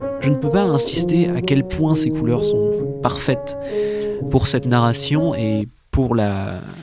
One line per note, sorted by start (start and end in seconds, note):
0.01 0.21 C#4
0.21 0.43 C4
0.43 0.89 A#3
0.94 1.41 F3
1.41 1.86 F#3
1.86 2.33 D#3
2.35 2.79 G#3
2.79 3.25 C#3
3.26 3.69 C#4
3.69 4.16 G#3
4.20 5.13 C#3
5.14 5.60 C#4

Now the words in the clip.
Je ne peux pas insister à quel point ces couleurs sont parfaites pour cette narration et pour la